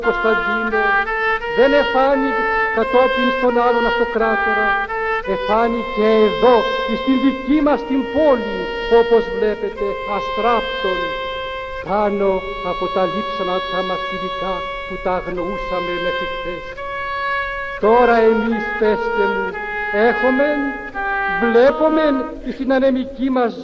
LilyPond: \new Staff \with { instrumentName = "oboe" } { \time 4/4 \tempo 4 = 86 f'4 g'8 a'8 ais'4 a'4 | c''4 ais'4 g'4 a'8 b'8 | c''2. ais'4~ | ais'2 c''2~ |
c''4 cis''2.~ | cis''2 c''2 | cis''4. c''8 ais'8 gis'8 ais'4 | gis'2 g'4 dis'4 | }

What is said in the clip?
Κωνσταντίνο δεν εφάνει κατόπιν στον άλλον αυτοκράτορα εφάνει και εδώ στην δική μας την πόλη όπως βλέπετε αστράπτων πάνω από τα λείψανα τα μαρτυρικά που τα αγνοούσαμε μέχρι χθε. Τώρα εμείς πέστε μου έχουμε, βλέπουμε στην ανεμική μας